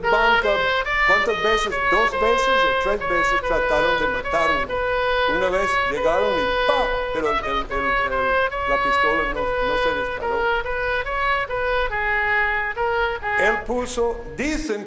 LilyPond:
\new Staff \with { instrumentName = "oboe" } { \time 4/4 \tempo 4 = 141 ais'4 c''4 d''4 dis''4 | cis''4 c''2 cis''4 | b'2 cis''4 b'4~ | b'4 cis''4 b'2~ |
b'4 e''8 dis''8 cis''4 c''4 | cis''2 b'2 | ais'4 b'4 cis''4 b'4 | gis'2 ais'4 gis'4 | }